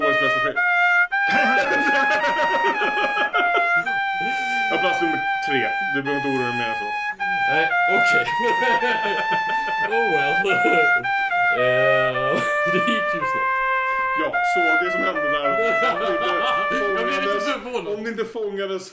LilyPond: \new Staff \with { instrumentName = "trumpet" } { \time 4/4 \tempo 4 = 109 dis''4 f''4 g''4 gis''4 | ais''4 gis''4 f''4 g''4~ | g''2. gis''4~ | gis''4 g''4 f''4 ais''4 |
a''2 g''4 f''4 | g''8 f''8 dis''4 d''2 | c''2 f''4 e''8 d''8 | e''4 d''2. | }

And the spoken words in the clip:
är årets bästa film. Ja, plats nummer tre. Du behöver inte oroa dig mer än så. Nej, okej. oh well. Eh, det gick ju snabbt. Ja, så det som hände där om det inte fångades, om det inte fångades